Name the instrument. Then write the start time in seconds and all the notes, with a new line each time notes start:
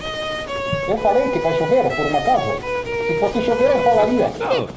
violin
0.00 D#5
0.46 C#5
0.96 B4
1.89 E5
2.13 D#5
2.36 C#5
2.62 B4
2.84 A#4
3.32 B4